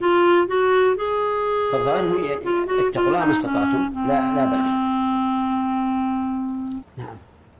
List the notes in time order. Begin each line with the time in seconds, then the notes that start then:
0.00 F4
0.47 F#4
0.96 G#4
2.43 F4
2.66 F#4
2.94 F4
3.17 D#4
3.42 C#4
3.92 C4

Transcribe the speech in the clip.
فالظاهر اتقوا الله ما استطعتم لا لا بأس. نعم.